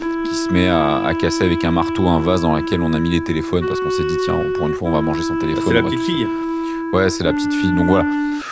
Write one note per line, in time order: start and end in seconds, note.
0.00 3.58 E4
3.58 4.78 F#4
4.82 7.22 E4
7.22 8.42 D4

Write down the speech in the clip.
qui se met à, à casser avec un marteau un vase dans lequel on a mis les téléphones parce qu'on s'est dit, tiens, pour une fois, on va manger son téléphone. C'est la petite fille. Ouais, c'est la petite fille. Donc voilà.